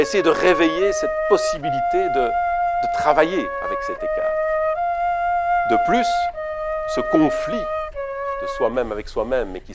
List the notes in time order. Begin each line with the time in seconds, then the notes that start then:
0.00 C#5
0.78 D#5
1.61 F5
3.18 C#5
3.97 D#5
4.74 F5
6.33 D#5
7.94 C#5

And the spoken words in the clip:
essayer de réveiller cette possibilité de, travailler avec cet écart. De plus, ce conflit de soi-même avec soi-même, mais qui